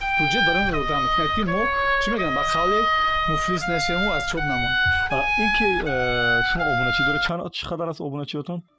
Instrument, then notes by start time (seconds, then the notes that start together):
oboe
0.00 G5
0.72 D#5
1.46 C#5
2.17 D#5
3.60 F5
4.36 F#5
5.09 G#5
5.85 F#5
6.58 F5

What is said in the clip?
буҷет барои мо урда мекунад ки мо чӣ мегӯям ба қавле муфлис нашему аз чоп намонем. Ин ки э, шумо обуначӣ доред чӣ қадар аст обуначиётон